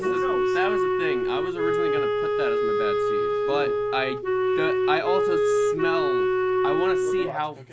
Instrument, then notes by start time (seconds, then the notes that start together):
clarinet
0.00 F#4
1.55 G#4
4.22 F#4
5.01 G#4
5.76 F#4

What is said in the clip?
so knows? that was the thing. I was originally gonna put that as my bad seed, but Mm. I, the, I also smell. I want to see how rocks cooking?